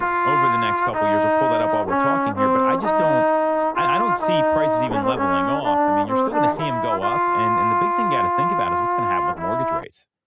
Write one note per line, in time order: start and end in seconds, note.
0.00 0.92 F4
0.93 1.87 D#4
1.89 2.35 C#4
2.35 2.82 C4
2.84 3.75 D#4
3.75 4.20 F4
4.20 4.90 D#4
4.92 5.02 C#4
5.02 5.14 C4
5.17 5.63 C#4
5.63 6.07 D4
6.07 6.30 C4
6.31 6.55 D4
6.59 7.02 E4
7.02 9.36 F4
9.36 9.83 E4